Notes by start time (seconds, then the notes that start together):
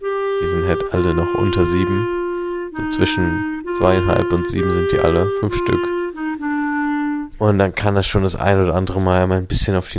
0.00 G4
0.92 F4
2.71 D#4
3.63 F4
4.54 G4
5.48 F4
6.12 D#4
6.38 D4